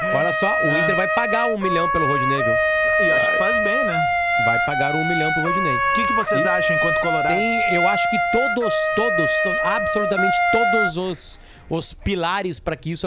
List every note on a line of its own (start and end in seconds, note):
0.00 1.56 D#5
1.61 2.37 C#5
2.37 3.91 D#5
3.91 4.69 F5
4.69 5.45 F#5
5.45 6.23 C#5
6.26 7.03 D#5
7.03 8.59 F5
8.61 10.15 D#5
10.15 10.93 F5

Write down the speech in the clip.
Olha só, o Ah. Inter vai pagar um milhão pelo Rodinei, viu? E eu acho que faz bem, né? Vai pagar um milhão pro Rodinei. O que, que vocês E acham enquanto colorados? Tem, eu acho que todos, todos, to- absolutamente todos os, os pilares para que isso